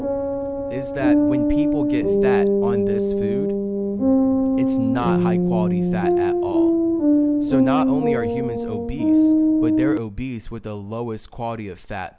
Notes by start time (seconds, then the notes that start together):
0.00 C#4
1.00 D4
2.01 G3
3.99 C4
5.03 F3
6.02 F4
6.50 E4
6.99 D4
7.50 C4
8.00 A#3
8.98 D#4